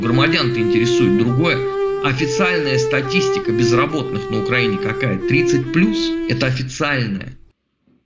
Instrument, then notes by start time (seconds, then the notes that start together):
viola
0.00 E4
0.39 F4
1.27 G4
2.16 A4
3.02 G4
3.44 F4
3.89 G4
5.20 F4
5.64 E4